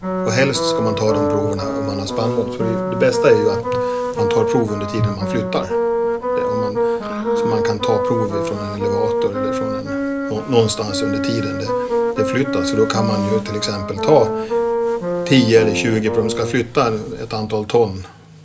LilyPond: \new Staff \with { instrumentName = "bassoon" } { \time 4/4 \tempo 4 = 116 fis4 e4 d4 cis4 | b,4 fis4 ais4 b4 | ais4 gis4 fis4 ais4 | b4 ais8 gis8 ais4 b4 |
e8 gis8 ais4 c'4 cis'4 | gis4 cis'4. b8 ais8 c'8 | cis'4 g4 gis4 a4 | ais4 f4 f,4 ais,4 | }